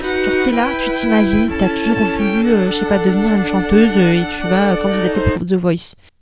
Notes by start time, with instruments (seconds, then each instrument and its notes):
0.00 cello D#4, viola F#4, violin B4 F#5
0.50 viola E4, cello E4, violin G5
1.47 cello C#4, violin A4 A5
2.18 violin G5
2.44 viola D4, cello D4, violin F#5
4.40 viola A4, violin D5
4.90 cello D#4
5.13 violin C5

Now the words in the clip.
Genre, t'es là, tu t'imagines, t'as toujours voulu, euh, je sais pas, devenir une chanteuse euh, et tu vas candidater pour The Voice.